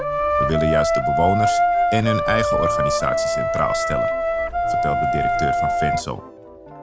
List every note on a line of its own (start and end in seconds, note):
0.00 0.50 D5
0.51 1.01 E5
1.01 2.01 F5
2.04 2.99 D5
2.99 4.49 E5
4.51 6.01 F5